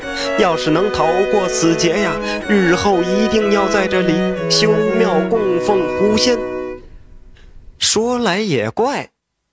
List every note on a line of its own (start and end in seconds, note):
0.00 0.47 A#3
0.00 0.48 C#4
0.00 0.49 C#5
0.00 0.24 F#5
0.24 0.48 E5
0.47 1.43 B3
0.47 1.93 F#4
0.47 2.42 B4
0.47 1.94 D#5
1.47 1.92 A3
1.92 2.40 G#3
1.92 2.17 E4
1.92 2.19 E5
2.20 2.43 D#4
2.20 2.41 G#5
2.41 2.90 A#3
2.41 2.89 C#4
2.41 2.92 C#5
2.41 2.89 F#5
2.89 3.38 B3
2.89 3.37 F#4
2.89 4.86 B4
2.89 3.39 D#5
3.39 3.89 G#3
3.39 3.86 E4
3.39 3.87 E5
3.86 4.37 F#3
3.86 4.35 F#4
3.86 4.35 D#5
4.35 4.85 E3
4.35 4.85 G#4
4.35 5.31 C#5
4.85 5.33 F#3
4.85 5.10 F#4
4.85 5.31 A#4
5.11 5.34 E4
5.31 6.78 B2
5.31 6.79 D#4
5.31 6.76 F#4
5.31 6.80 B4